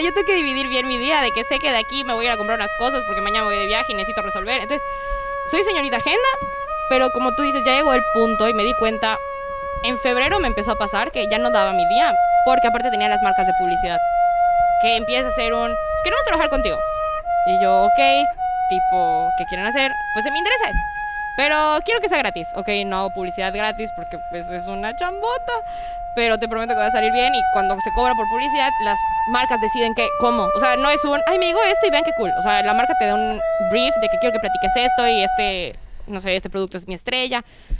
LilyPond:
\new Staff \with { instrumentName = "flute" } { \time 4/4 \tempo 4 = 54 cis''2 dis''2 | cis''2 dis''2 | cis''2 dis''8 f''4 fis''8~ | fis''8 f''4 dis''2 f''8~ |
f''8 fis''4 gis''2 f''8~ | f''1 | fis''4 a''2 d''4 | e''4 fis''4 e''4 fis''4 | }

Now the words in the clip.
Yo tengo que dividir bien mi día de que sé que de aquí me voy a ir a comprar unas cosas porque mañana voy de viaje y necesito resolver. Entonces, soy señorita Agenda, pero como tú dices, ya llegó el punto y me di cuenta. En febrero me empezó a pasar que ya no daba mi día porque aparte tenía las marcas de publicidad. Que empieza a ser un, queremos trabajar contigo. Y yo, ok, tipo, ¿qué quieren hacer? Pues se me interesa esto. Pero quiero que sea gratis. Ok, no hago publicidad gratis porque pues es una chambota. Pero te prometo que va a salir bien y cuando se cobra por publicidad, las marcas deciden que, cómo. O sea, no es un, ay, me digo esto y vean qué cool. O sea, la marca te da un brief de que quiero que platiques esto y este, no sé, este producto es mi estrella.